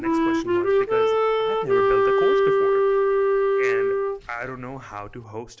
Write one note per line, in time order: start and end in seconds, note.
0.00 0.42 E4
0.44 0.63 F4
0.63 0.84 G4
0.87 1.66 A4
1.66 4.20 G4